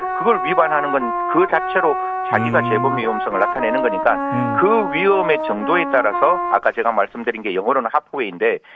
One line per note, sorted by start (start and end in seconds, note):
0.00 0.99 F#4
0.99 1.50 F4
1.51 2.51 F#4
2.51 3.02 F4
3.04 3.30 F#4
3.30 3.56 F4
3.57 4.07 D#4
4.07 5.09 C#4
5.09 5.58 D#4
5.58 6.09 C#4
6.11 6.62 F4